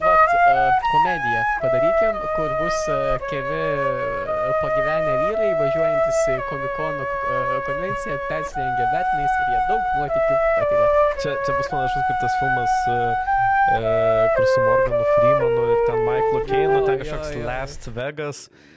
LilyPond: \new Staff \with { instrumentName = "flute" } { \time 4/4 \tempo 4 = 113 dis''8 f''8 fis''8 ais''8 gis''4 e''4 | dis''2 cis''2 | dis''2 e''2 | cis''1 |
fis''2. e''4 | d''4 cis''4 fis''2~ | fis''4 g''4 e''4 c''4 | d''4 ais'4 a'4 g'4 | }